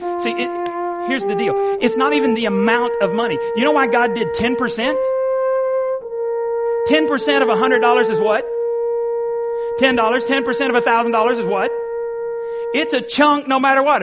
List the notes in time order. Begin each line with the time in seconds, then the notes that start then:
0.00 F4
1.18 G4
1.80 A4
2.41 A#4
4.81 C5
6.01 A#4
7.18 A4
8.38 A#4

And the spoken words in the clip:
see, it, here's the deal. It's not even the amount of money. You know why God did 10%? 10% of $100 is what? $10. 10% of $1,000 is what? It's a chunk no matter what.